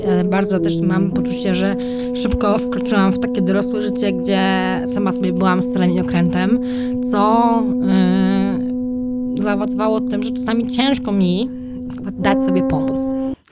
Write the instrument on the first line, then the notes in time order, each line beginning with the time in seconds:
tuba
0.00 G#3
0.55 E3
1.12 B3
12.21 C4